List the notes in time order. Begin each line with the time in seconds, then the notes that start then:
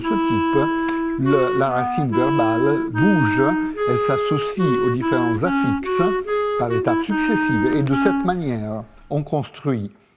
0.00 E4
1.22 F#4
1.65 B3
2.09 E4
2.91 D#4
3.73 G#4
4.55 F#4
4.98 E4
5.41 C#4
5.82 F#4
6.24 G#4
6.66 F#4
6.83 E4
7.07 D#4
7.86 C#4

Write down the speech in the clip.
ce type, la racine verbale bouge, elle s'associe aux différents affixes par étapes successives, et de cette manière, on construit